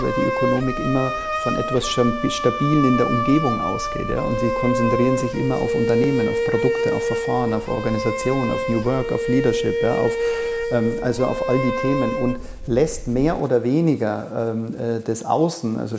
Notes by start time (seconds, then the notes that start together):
0.00 C5
0.59 D#5
1.81 D5
4.16 C5
5.33 A#4
7.66 C5
8.84 A#4
11.18 C5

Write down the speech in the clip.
weil die Ökonomik immer von etwas Stabilen in der Umgebung ausgeht ja? und sie konzentrieren sich immer auf Unternehmen, auf Produkte, auf Verfahren, auf Organisation, auf New Work, auf Leadership, ja? auf also auf all die Themen und lässt mehr oder weniger ähm, äh, das Außen, also